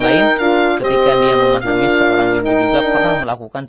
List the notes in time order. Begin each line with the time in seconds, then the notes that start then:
0.00 D#4 A#4 G5
0.38 D4 F4 F5
0.79 C4 G4 C5 D#5
1.60 D4 F4 A#4 F5
2.41 D#4 G5
2.82 D4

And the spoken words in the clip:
lain ketika dia memahami seorang ibu juga pernah melakukan